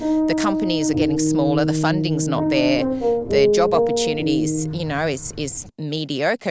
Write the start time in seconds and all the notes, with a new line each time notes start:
0.00 D#4
0.95 D#3
2.36 D#4
2.55 D4
2.79 C4
3.01 A#3
3.29 G#3
3.73 A#3
4.18 D#3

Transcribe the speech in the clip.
The companies are getting smaller, the funding's not there, the job opportunities, you know, is is mediocre.